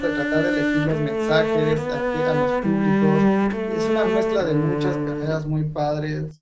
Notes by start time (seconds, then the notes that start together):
0.00 D4
0.91 A3
1.77 B3
2.62 G3
3.51 A3
4.41 D3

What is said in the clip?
de tratar de elegir los mensajes a, que, a los públicos, es una mezcla de muchas carreras muy padres,